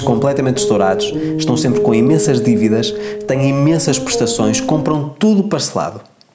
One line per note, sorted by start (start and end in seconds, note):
0.00 0.54 C#3
0.54 1.09 G#3
1.11 1.66 D#3
1.68 3.32 G#3
3.32 3.85 C#4
3.85 4.10 C4
4.10 4.38 A#3
4.39 4.94 C4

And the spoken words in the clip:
completamente estourados, estão sempre com imensas dívidas, têm imensas prestações, compram tudo parcelado.